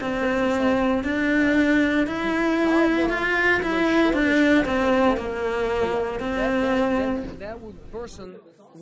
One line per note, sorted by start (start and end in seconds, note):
0.00 1.03 C4
1.03 2.06 D4
2.06 3.09 E4
3.09 3.61 F4
3.62 4.13 E4
4.13 4.65 D4
4.65 5.16 C4
5.16 6.19 A#3
6.19 7.23 C4